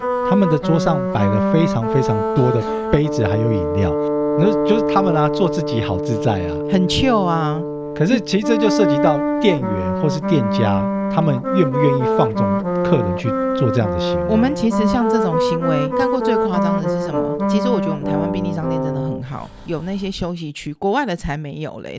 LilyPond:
\new Staff \with { instrumentName = "bassoon" } { \time 4/4 \tempo 4 = 100 b4 fis4 g4 a4~ | a4 d2.~ | d1~ | d2 d'2 |
fis4 g2 c'8 b8 | a8 g8 f4 c'4 f4~ | f8 g8 a8 b8 c'8 b8 a8 g8 | f8 d8 g4 g,4 c4 | }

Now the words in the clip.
他们的桌上摆了非常非常多的杯子，还有饮料，那就是他们啊，做自己好自在啊，很 chill 啊。可是其实这就涉及到店员或是店家，他们愿不愿意放纵客人去做这样的行为。我们其实像这种行为，看过最夸张的是什么？其实我觉得我们台湾便利商店真的很好，有那些休息区，国外的才没有嘞。